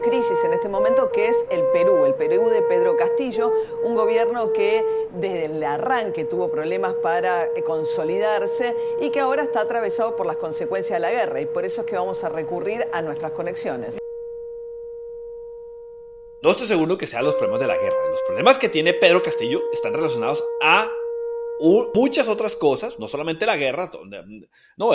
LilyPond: \new Staff \with { instrumentName = "horn" } { \time 4/4 \tempo 4 = 82 ais'4 c''8 ais'8 c''4 ais'4~ | ais'8 a'8 ais'4 a'4 ais'4~ | ais'1~ | ais'1~ |
ais'1~ | ais'2.~ ais'8 c''8~ | c''4. ais'2~ ais'8~ | ais'1 | }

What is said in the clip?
crisis en este momento, que es el Perú, el Perú de Pedro Castillo, un gobierno que desde el arranque tuvo problemas para eh, consolidarse y que ahora está atravesado por las consecuencias de la guerra y por eso es que vamos a recurrir a nuestras conexiones. No estoy seguro que sean los problemas de la guerra. Los problemas que tiene Pedro Castillo están relacionados a muchas otras cosas, no solamente la guerra. no,